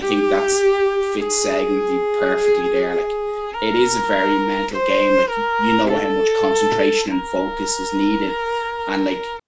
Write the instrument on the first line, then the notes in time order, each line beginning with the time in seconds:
violin
0.01 G4
1.19 G#4
3.53 A#4
4.73 C5
5.27 A#4
5.88 A4
7.10 A#4